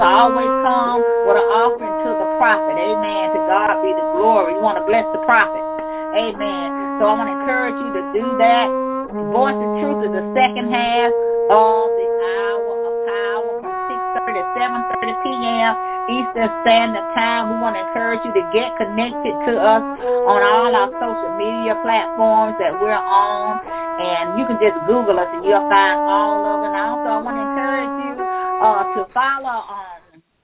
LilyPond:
\new Staff \with { instrumentName = "trombone" } { \time 4/4 \tempo 4 = 66 c'4 ais4 dis'2~ | dis'2. cis'4~ | cis'4 c'4 gis2 | ais2. fis'4~ |
fis'2 e'2~ | e'4 d'8 cis'8 b4 e'4~ | e'4 fis'4 e'2 | d'2 cis'4 fis'4 | }